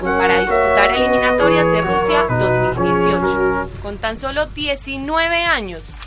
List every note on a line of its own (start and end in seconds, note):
0.00 0.45 F#3
0.00 0.46 C#4
0.00 0.47 A#4
0.00 0.50 F#5
0.46 0.93 A#3
0.46 1.37 F#4
0.46 0.93 C#5
0.46 0.94 E5
0.94 1.40 B3
0.94 1.86 B4
0.94 1.39 D#5
1.37 1.84 E3
1.37 1.83 G#4
1.37 2.28 C#5
1.83 2.28 F#3
1.83 2.05 F#4
1.83 2.31 A#4
2.08 2.29 E4
2.28 2.73 B2
2.28 2.75 D#4
2.28 2.77 F#4
2.28 2.74 B4
2.75 3.20 F3
2.75 3.68 C#4
2.75 3.20 G#4
2.75 3.21 C#5
3.20 3.66 F#3
3.20 3.65 F#4
3.20 3.68 A#4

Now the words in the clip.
para disputar eliminatorias de Rusia 2018 con tan solo 19 años.